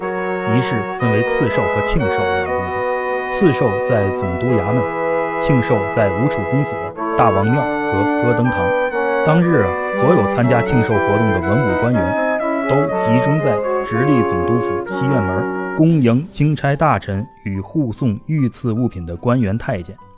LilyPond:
<<
  \new Staff \with { instrumentName = "trumpet" } { \time 4/4 \tempo 4 = 121 cis''2 dis''4 e''4 | fis''4 dis''2.~ | dis''8 e''2.~ e''8~ | e''2 cis''4 fis''4~ |
fis''4 g''4 fis''4 d''4~ | d''4 e''8 fis''8 g''4 fis''4 | gis''4 e''4 dis''4. cis''8~ | cis''2 ais'2 | }
  \new Staff \with { instrumentName = "horn" } { \time 4/4 ais'2 b'2 | cis''4 b'2.~ | b'1~ | b'2 a'2~ |
a'4 b'4 cis''4 b'4~ | b'4 a'4 g'8 a'8 b'4 | dis''4. cis''4. c''4 | gis'2 fis'2 | }
  \new Staff \with { instrumentName = "saxophone" } { \time 4/4 fis'2. gis'4 | fis'1~ | fis'4 gis'2.~ | gis'2 e'4 d'4~ |
d'2 cis'4 fis'4 | g'4 cis'8 dis'8 e'2 | dis'4 e'8 gis'8 a'4 gis'8 fis'8 | f'2 cis'2 | }
  \new Staff \with { instrumentName = "bassoon" } { \time 4/4 fis2 b8 ais8 gis4 | ais4 b2. | b,4 e2.~ | e2 a4 d4 |
d'4 b4 ais4 b4 | g4 fis4 e4 e'8 dis'8 | cis'8 c'8 cis'4 fis4 gis4 | cis2 fis2 | }
>>